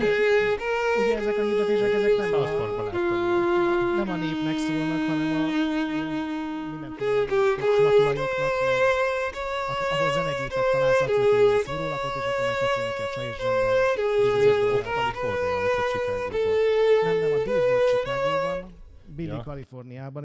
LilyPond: \new Staff \with { instrumentName = "violin" } { \time 4/4 \tempo 4 = 103 gis'4 ais'4 gis'2~ | gis'4 f'2 dis'4~ | dis'1 | gis'8 g'8 gis'4 c''2 |
cis''2 c''4 gis'4 | cis''2. c''4 | gis'4. ais'8 b'2 | a'2 b'4 cis''4 | }